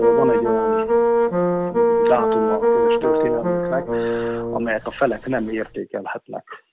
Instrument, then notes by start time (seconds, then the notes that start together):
bassoon
0.00 A#3
0.43 A3
0.87 A#3
1.30 F3
1.73 A#3
2.16 A3
2.60 A#3
3.00 D#3
3.42 F3
3.85 A#2